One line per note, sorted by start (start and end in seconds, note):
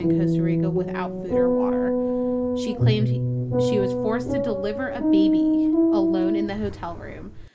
0.00 0.72 E3
0.72 1.28 F#3
1.30 2.78 B3
2.79 3.51 B2
3.51 4.25 B3
4.28 5.00 C#4
5.00 5.72 D#4
5.72 6.46 E4